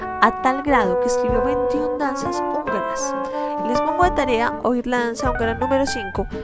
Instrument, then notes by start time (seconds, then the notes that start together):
trombone
0.00 F#4
0.68 B3
2.02 C#4
2.32 D4
2.66 E4
2.99 C#4
3.30 D4